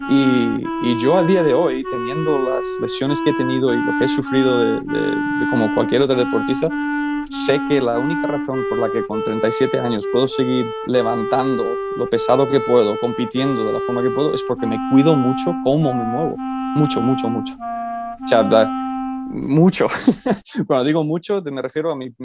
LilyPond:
\new Staff \with { instrumentName = "clarinet" } { \time 4/4 \tempo 4 = 99 cis'4 e'2 fis'4~ | fis'4 e'4 d'4 cis'4 | d'2 cis'4 d'4 | cis'4 d'4 g'4 a'4~ |
a'8 g'8 a'4 g'2 | a'2 g'2 | c'2 b4 c'4~ | c'4 ais4 c'2 | }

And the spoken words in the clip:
Y, y, yo a día de hoy, teniendo las lesiones que he tenido y lo que he sufrido de, de, de como cualquier otro deportista, sé que la única razón por la que con 37 años puedo seguir levantando lo pesado que puedo, compitiendo de la forma que puedo, es porque me cuido mucho cómo me muevo. Mucho, mucho, mucho. O sea, mucho. Cuando digo mucho, me refiero a